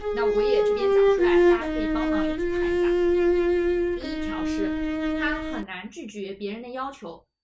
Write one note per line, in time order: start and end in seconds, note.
0.00 0.79 G#4
0.79 1.18 G4
1.18 1.58 F4
1.59 2.38 D#4
2.38 4.00 F4
4.02 5.63 D#4